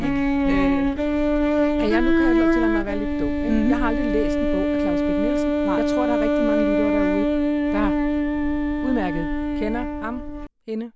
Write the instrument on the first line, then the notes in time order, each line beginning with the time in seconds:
viola
0.00 C#4
0.97 D4
1.89 E4
2.86 D4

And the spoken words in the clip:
Ikke? Mm. Øh, at jeg nu kan jeg lov til at være lidt dum. Ikke? Mm. Jeg har aldrig læst en bog af Claus Bæk Nielsen. Nej. Jeg tror, der er rigtig mange lyttere derude, der udmærket kender ham, hende,